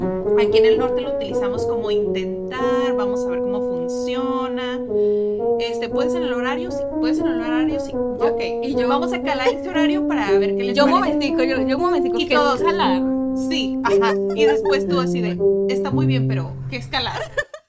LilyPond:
\new Staff \with { instrumentName = "tuba" } { \time 4/4 \tempo 4 = 117 fis8 gis8 a8 b8 cis'8 b8 ais8 gis8 | fis4 b2.~ | b4. gis4 ais4 b8~ | b4 cis'8 dis'8 e'8 dis'8 cis'8 b8 |
ais4 b4 cis'4 d'4 | g4 c'8 d'8 e'8 c'8 f'4 | b8 g8 c'2 g4 | a8 g8 f4 g4 c4 | }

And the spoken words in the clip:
Aquí en el norte lo utilizamos como intentar, vamos a ver cómo funciona. Este, ¿puedes en el horario? Sí. ¿Puedes en el horario? Sí. Yo- ok. y yo- Vamos a calar este horario para ver qué les Yo un parece. momentico, yo, yo un momentico, Y ¿qué es todos- calar? Sí, ajá. Y después tú así de, está muy bien, pero ¿qué es calar?